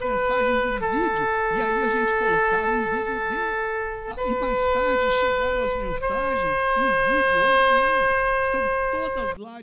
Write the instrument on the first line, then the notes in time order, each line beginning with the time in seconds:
oboe
0.00 B4
0.80 A4
4.17 B4
6.01 C5